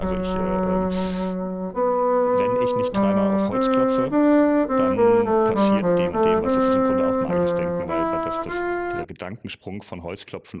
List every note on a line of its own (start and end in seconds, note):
0.01 1.73 F#3
1.73 2.90 B3
2.93 3.50 G3
3.50 4.09 C4
4.10 4.68 D4
4.68 4.96 C4
4.96 5.24 A#3
5.24 5.53 A3
5.54 5.81 G3
5.81 6.10 F3
6.12 6.41 A3
6.42 7.27 C4
7.27 7.85 F3
7.87 8.45 E4
8.47 9.05 F4